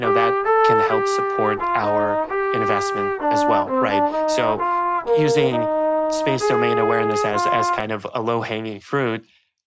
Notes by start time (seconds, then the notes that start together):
0.03 G4
0.45 A4
0.89 G4
1.59 F4
1.82 D#4
2.29 G4
3.20 D4
3.66 C4
3.89 D4
4.11 D#4
4.59 F4
5.05 A#3
5.50 D#4
6.40 G#4
7.33 F4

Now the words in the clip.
know that can help support our investment as well, right? So using space domain awareness as, as kind of a low hanging fruit,